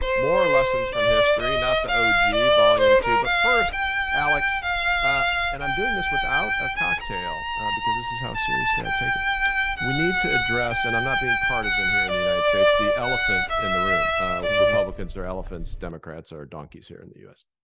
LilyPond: \new Staff \with { instrumentName = "violin" } { \time 4/4 \tempo 4 = 129 c''2 d''4 dis''4 | f''4 d''4 c''8 ais'8 f''4 | g''2 f''2 | g''2~ g''8 gis''8 ais''4~ |
ais''2 a''4 g''4~ | g''4 fis''2 g''4~ | g''4 fis''4 d''2 | fis''4 e''2 d''4 | }